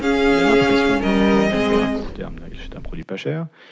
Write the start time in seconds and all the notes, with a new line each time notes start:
0.00 C#4 G#4 F5
0.99 G3 A#4 D#5
1.49 G#3 C4 G#4